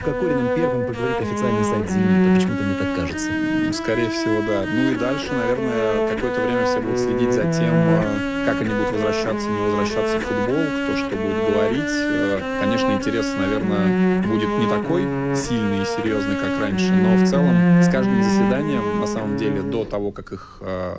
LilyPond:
\new Staff \with { instrumentName = "cello" } { \time 4/4 \tempo 4 = 97 b4. ais8 gis4 fis4 | cis'4 dis'4 e'4. dis'8 | cis'8 b8 a4 b4 b,4 | e4 cis'4 b8 a8 gis4 |
a8 b8 cis'4 a4 d'4 | c'4 cis'4 fis4 gis4 | cis4 ais4 cis'4 fis4 | f4 g4 gis4 cis4 | }